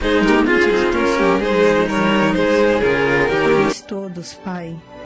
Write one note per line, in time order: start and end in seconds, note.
0.01 0.49 G#3
0.01 0.46 D#4
0.01 0.24 G#4
0.01 0.21 C5
0.21 0.46 G4
0.21 0.45 A#4
0.46 0.70 C#4
0.46 0.69 F4
0.46 1.17 F4
0.46 0.94 G#4
0.70 0.94 C4
0.70 0.92 D#4
0.92 1.40 A#3
0.92 1.39 C#4
0.92 1.41 A#4
1.17 1.39 G4
1.39 1.87 G#3
1.39 2.80 D#4
1.39 1.86 G#4
1.39 1.88 C5
1.87 2.34 G3
1.87 2.35 A#4
1.87 2.33 C#5
2.33 2.82 G#3
2.33 3.29 G#4
2.33 2.80 C5
2.80 3.29 C#3
2.80 3.28 F4
2.80 3.73 A#4
3.28 3.73 D#3
3.28 3.52 D#4
3.28 3.73 G4
3.52 3.73 C#4